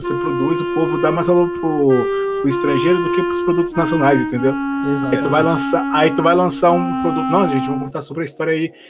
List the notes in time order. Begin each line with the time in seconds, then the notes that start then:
0.02 F4
1.87 G4
2.47 F4
3.71 D#4
4.32 C#4
6.66 C4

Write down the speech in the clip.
Você produz, o povo dá mais valor pro, pro estrangeiro do que pros produtos nacionais, entendeu? Exatamente. Aí tu vai lançar, aí tu vai lançar um produto. Não, gente, vamos contar sobre a história aí